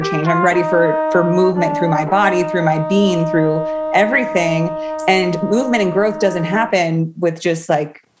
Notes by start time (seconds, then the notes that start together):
0.00 G4
0.25 F4
0.51 D#4
1.54 D4
2.08 D#4